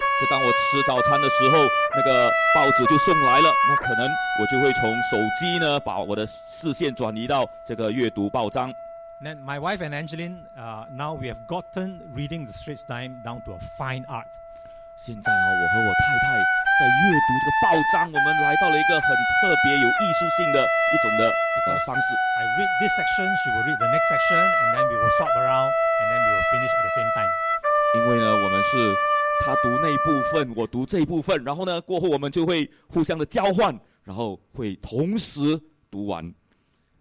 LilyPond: \new Staff \with { instrumentName = "trumpet" } { \time 4/4 \tempo 4 = 63 cis''4 d''4 e''4 cis''4 | fis''2 e''2~ | e''1~ | e''1 |
fis''4. g''8 a''4 g''4 | fis''4 e''2 fis''4~ | fis''4 e''4 d''8 e''4.~ | e''4 d''2. | }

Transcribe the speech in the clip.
所以当我吃早餐的时候，那个报纸就送来了。那可能我就会从手机呢，把我的视线转移到这个阅读报章。Then my wife and Angeline, uh, now we have gotten reading the Straits Time down to a fine art. 现在哦，我和我太太在阅读这个报章，我们来到了一个很特别、有艺术性的一种的呃方式。I read this section, she will read the next section, and then we will swap around, and then we will finish at the same time. 因为呢，我们是他读那一部分，我读这一部分，然后呢，过后我们就会互相的交换，然后会同时读完